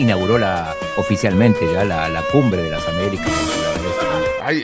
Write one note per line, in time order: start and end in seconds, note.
0.00 0.63 D5
0.64 1.27 C#5
1.29 1.90 B4
1.90 2.52 C#5
2.52 3.15 D5
3.17 3.46 E5
3.46 3.78 D5
3.81 4.40 C5